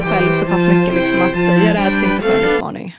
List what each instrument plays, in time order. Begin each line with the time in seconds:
0.00 cello E3, viola G4, violin C5 G5
0.47 cello F3, viola F4, violin A5
0.87 cello C3, viola E4, violin G5
1.33 cello F3, viola F4, violin A5
1.55 viola E4
1.76 cello G3, viola D4, violin G5
1.99 violin B4
2.20 cello A3, viola C4, violin A4 F5
2.42 cello B3, viola D4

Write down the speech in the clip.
själv så pass mycket liksom att eh, jag räds inte för en utmaning.